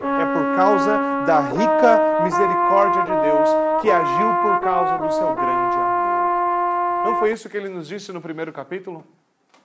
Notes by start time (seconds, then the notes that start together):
0.01 C#4
1.56 D#4
2.31 F4
3.07 D#4
3.87 F4
4.61 F#4
4.99 D#4
5.36 F4